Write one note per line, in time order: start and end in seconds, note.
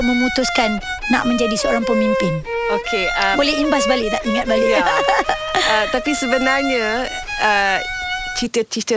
0.00 0.40 F#5
0.40 0.80 F5
0.81 1.01 F#5
1.01 1.21 G#5
1.21 1.60 D#5
1.60 1.80 C#5
1.80 2.41 C5
2.44 2.84 A#4
2.84 3.43 F5
3.43 3.64 D#5
3.64 4.02 C#5
4.02 4.22 D#5
4.24 4.44 C#5
4.45 4.83 C5
4.83 5.23 C#5
5.23 6.04 D#5
6.04 7.04 F5
7.05 7.25 F#5
7.27 7.64 G#5
7.64 8.45 F#5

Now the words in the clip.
memutuskan nak menjadi seorang pemimpin? Okey, um, boleh imbas balik tak ingat balik? Ya. uh, tapi sebenarnya uh, cita-cita